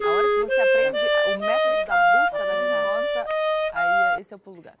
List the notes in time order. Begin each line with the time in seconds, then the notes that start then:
0.00 G#4
0.48 C5
0.92 D5
1.39 D#5
1.89 F5
2.32 D5
3.25 D#5
3.74 F5